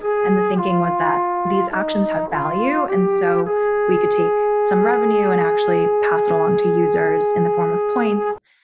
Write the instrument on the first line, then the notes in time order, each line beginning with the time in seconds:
trombone
0.00 G#4
0.57 F4
1.72 D#4
2.32 F4
2.88 G4
3.45 G#4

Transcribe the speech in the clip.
And the thinking was that these actions have value. And so, we could take some revenue and actually pass it along to users in the form of points